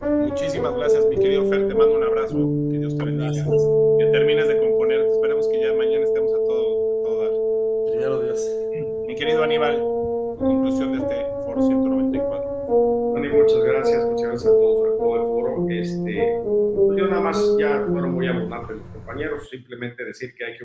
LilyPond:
\new Staff \with { instrumentName = "tuba" } { \time 4/4 \tempo 4 = 104 d'8 cis'8 b8 a8 g4 a4 | d2 a2~ | a1~ | a1 |
ais2 c'4 cis'4 | c'4 cis'4 ais4 a4 | ais4 a4 ais4 f4 | ais8 gis8 g4 gis4 f4 | }